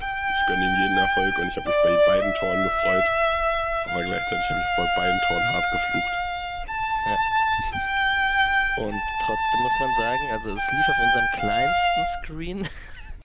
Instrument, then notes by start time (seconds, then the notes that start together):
violin
0.00 G5
1.65 D5
2.21 E5
3.86 F5
6.67 A5
7.71 G5
8.91 A5
10.55 G5
11.39 F5